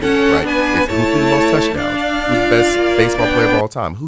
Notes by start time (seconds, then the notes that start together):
0.00 C#4 A4 F#5
0.42 B3 D4 G#5
0.48 B4
0.87 A3 E4 C#5 A5
1.73 D4 D5 F5
2.32 F4
2.75 A#3
3.17 B3 D4 G5